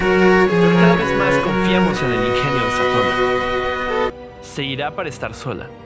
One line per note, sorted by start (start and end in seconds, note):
0.00 0.46 F#3
0.00 0.47 F#4
0.00 0.48 A#4
0.00 1.95 C#5
0.47 0.98 F3
0.47 0.96 G#4
0.47 0.73 G#4
0.73 0.97 A#4
0.98 1.44 C#3
0.98 1.18 F#4
0.98 1.46 B4
1.18 1.43 F4
1.44 1.92 F#3
1.44 4.10 F#4
1.44 1.93 A#4
1.93 3.63 B2
1.93 3.87 B4
1.93 4.10 D#5
3.63 4.10 B3
3.88 4.10 A4